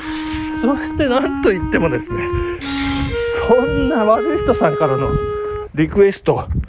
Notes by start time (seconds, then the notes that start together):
0.00 D#4
1.03 C#4
1.50 D#4
2.05 F4
2.59 C#4
3.09 A#4
4.12 G#4